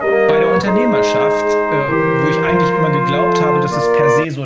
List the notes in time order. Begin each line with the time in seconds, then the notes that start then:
0.00 G3 A#4 D#5
0.08 A#3
0.32 C#5
0.64 G#3 D#4 G#4 C5
1.84 E3 G4 A#4
2.44 F3 F4
3.08 A4
3.68 A#3 A#4 D5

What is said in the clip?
bei der Unternehmerschaft, äh, wo ich eigentlich immer geglaubt habe, dass es per se so